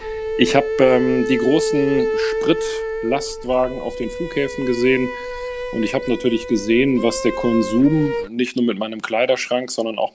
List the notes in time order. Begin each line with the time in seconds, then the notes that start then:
0.00 A4
3.48 B4
6.95 C5
7.83 A#4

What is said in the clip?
Ich habe ähm, die großen Spritlastwagen auf den Flughäfen gesehen und ich habe natürlich gesehen, was der Konsum nicht nur mit meinem Kleiderschrank, sondern auch